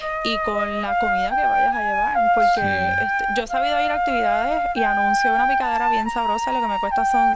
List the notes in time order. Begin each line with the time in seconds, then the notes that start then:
0.00 D#5
0.85 F5
1.29 G5
1.71 G#5
2.14 F5
2.56 G5
3.48 F5
4.75 G5
5.60 A5
6.04 A#5
6.91 G5